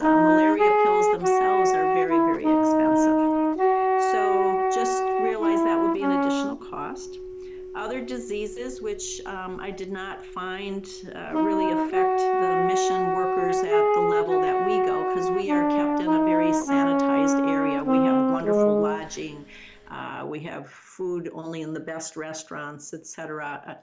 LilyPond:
\new Staff \with { instrumentName = "saxophone" } { \time 4/4 \tempo 4 = 101 dis'4 gis'4 fis'4. e'8 | dis'2 fis'2~ | fis'4 e'4 cis'4 fis'4~ | fis'1~ |
fis'2. dis'4 | fis'2. gis'4 | fis'2 d'4 dis'4 | cis'2 c'4 gis4 | }